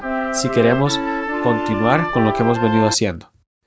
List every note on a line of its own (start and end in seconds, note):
0.00 0.84 C4
0.00 0.44 C4
0.00 0.42 G4
0.00 0.84 E5
0.43 0.84 G4
0.43 0.84 C5
0.84 1.26 C#4
0.84 1.26 E4
0.84 1.68 A4
0.84 2.11 A5
1.26 2.10 D4
1.26 2.12 F4
1.71 2.35 D5
2.12 2.54 E4
2.12 2.54 G4
2.12 2.54 G5
2.35 2.94 C5
2.54 2.75 F4
2.54 2.94 F4
2.54 2.94 A5
2.78 2.94 E4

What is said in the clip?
si queremos continuar con lo que hemos venido haciendo.